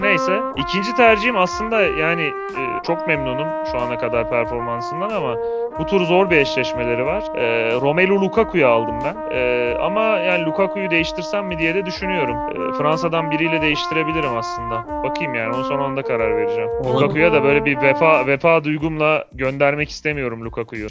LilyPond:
\new Staff \with { instrumentName = "trombone" } { \time 4/4 \tempo 4 = 105 c'4 f'2 g'4~ | g'8 f'8 dis'2. | f'4 ais4 dis'2~ | dis'2. d'4 |
dis'1~ | dis'4 d'4 c'4 d'8 dis'8 | f'2 d'4 c'4 | ais4. a16 g16 a4 d'4 | }